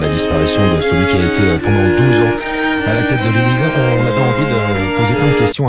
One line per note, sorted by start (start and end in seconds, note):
0.00 0.79 C4
0.00 0.81 D#4
0.00 1.58 G#4
0.00 0.79 D#5
0.79 1.59 C#4
0.79 1.19 C#4
0.79 1.19 F5
1.19 1.59 D#4
1.19 1.58 F#5
1.60 2.39 D4
1.60 2.38 F4
1.60 3.17 A#4
1.60 2.39 G#5
2.38 4.75 D#4
2.38 2.78 D#4
2.38 3.97 G5
2.78 3.18 D4
3.17 3.58 C4
3.17 4.75 C5
3.59 3.96 A#3
3.96 4.75 G#3
3.96 5.52 F5
4.76 5.52 A#3
4.76 5.52 D4
4.76 5.13 A#4
5.13 5.52 G#4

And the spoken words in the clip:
la disparition de celui qui a été euh, pendant 12 ans à la tête de l'Élysée. On avait envie de poser plein de questions